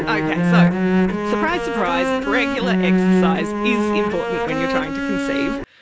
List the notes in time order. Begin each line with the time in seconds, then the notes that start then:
0.00 D#3
0.35 F3
0.71 F#3
1.10 G#3
1.49 A#3
1.86 C4
2.22 C#4
2.60 F#3
3.38 G#3
4.11 A#3
4.49 C4
4.83 C#4